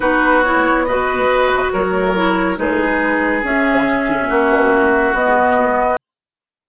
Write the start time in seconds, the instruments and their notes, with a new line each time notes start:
0.00 bassoon B3, clarinet D#4, oboe F#4, flute B4
0.43 clarinet E4, flute C#5
0.85 clarinet F#4, oboe B4, flute D#5
1.71 bassoon F#3, oboe A#4, flute C#5
2.15 clarinet E4
2.56 bassoon G#3, clarinet D#4, oboe G#4, flute B4
3.42 bassoon C#4, clarinet C#4, flute E5
4.28 bassoon A#3, oboe F#4
5.13 bassoon B3, clarinet B3, flute D#5